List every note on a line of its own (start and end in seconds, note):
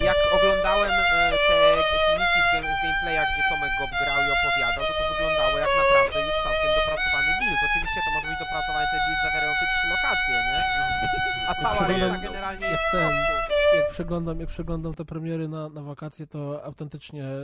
0.00 0.64 D5
0.64 0.86 D#5
0.88 1.31 F5
1.31 1.74 D5
1.75 2.17 D#5
2.17 2.61 F5
2.62 3.92 G5
3.92 4.78 F5
4.79 5.64 D#5
5.64 6.08 C#5
6.11 6.97 D#5
6.97 7.40 F#5
7.40 7.83 G#5
7.84 8.23 A5
8.23 12.58 F#5
12.61 13.48 E5
13.49 13.92 D5